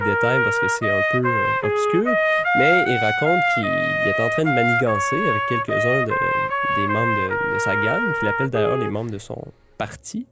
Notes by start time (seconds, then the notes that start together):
0.00 A#4
0.81 D#5
1.23 C5
1.62 G#4
2.05 D#5
2.44 F5
2.85 F#5
3.25 F5
3.62 D#5
4.45 F5
4.86 C#5
5.68 D#5
6.09 C5
6.49 C#5
6.88 C5
7.29 A#4
8.54 G#4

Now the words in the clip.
détails parce que c'est un peu euh, obscur, mais il raconte qu'il est en train de manigancer avec quelques-uns de, des membres de, de sa gang, qu'il appelle d'ailleurs les membres de son parti,